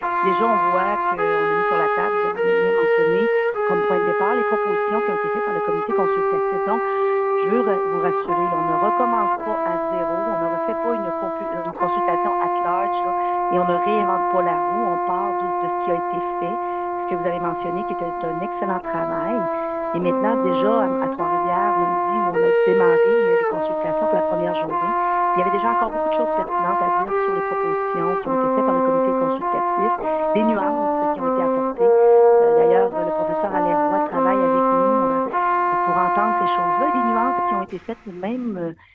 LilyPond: \new Staff \with { instrumentName = "trombone" } { \time 4/4 \tempo 4 = 51 f'4 gis'4 ais'4 gis'4~ | gis'4 g'2 f'4 | e'2 f'2~ | f'1 |
e'4 c'4 f'4 ais'4 | dis'4 f'4 dis'8 f'8 g'4 | c'4 f'8 dis'8 d'8 c'8 ais4 | dis'8 d'8 c'4 f'2 | }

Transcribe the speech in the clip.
Déjà, on voit qu'on a mis sur la table, vous l'avez bien mentionné, comme point de départ, les propositions qui ont été faites par le comité consultatif. Donc, je veux vous rassurer, là, on ne recommence pas à zéro, on ne refait pas une, consultation at large là, et on ne réinvente pas la roue, on part de ce qui a été fait, ce que vous avez mentionné qui était un excellent travail. Et maintenant, déjà, à, Trois-Rivières, lundi, où on a démarré euh, les consultations pour la première journée, il y avait déjà encore beaucoup de choses pertinentes à dire sur les propositions qui ont été faites par le comité consultatif, des nuances qui ont été apportées. Euh, D'ailleurs, le professeur Alain Roy travaille avec nous euh, pour entendre ces choses-là et des nuances qui ont été faites même